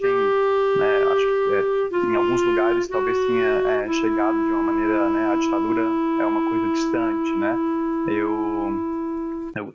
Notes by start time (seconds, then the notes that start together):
0.00 G4
1.90 F4
2.88 F#4
3.84 E4